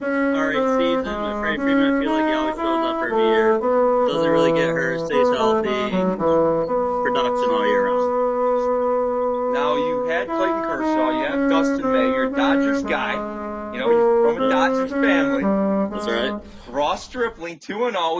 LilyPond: \new Staff \with { instrumentName = "bassoon" } { \time 4/4 \tempo 4 = 117 cis'4 c'4 gis4 cis'4 | dis'4 e'4 a4 b4 | e2 b8 a8 gis8 fis8 | e4 b2.~ |
b1 | e'4 dis'4 cis'4 c'4 | cis'4 gis2 ais4 | c'4 cis'4 g4 gis4 | }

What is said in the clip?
R8 season, but Freddie Freeman I feel like he always shows up every year, doesn't really get hurt, stays healthy, and production all year round. Now you had Clayton Kershaw, you have Dustin May, you're a Dodgers guy. You know, you're from a Yep. Dodgers family. That's right. Ross Stripling, 2 and 0.